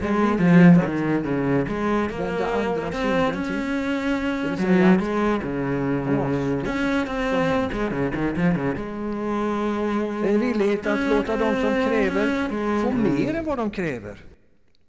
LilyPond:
\new Staff \with { instrumentName = "cello" } { \time 4/4 \tempo 4 = 144 gis4 f4 dis4 cis4 | gis4 ais2 c'4 | cis'2. fis4 | gis4 cis2. |
cis'4 c'4. gis8 cis8 dis8 | f8 cis8 gis2.~ | gis2 cis'4 c'4~ | c'4 cis'4 gis4 cis4 | }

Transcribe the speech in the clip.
en villighet att vända andra kinden till, det vill säga att avstå från hämnden. En villighet att låta dem som kräver få mer än vad de kräver.